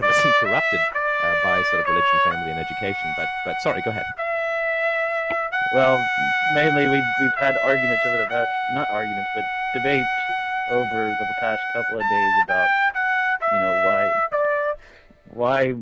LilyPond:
\new Staff \with { instrumentName = "trumpet" } { \time 4/4 \tempo 4 = 130 d''4 e''4 d''2 | cis''4 fis''2.~ | fis''4 e''2. | fis''1 |
e''2 fis''2~ | fis''1~ | fis''2 a''4 g''4 | fis''4 e''2 d''4 | }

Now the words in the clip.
of us and corrupted uh, by sort of religion, family, and education. But but sorry, go ahead. Well, mainly we've we've had arguments over the past not arguments, but debates over the past couple of days about you know why why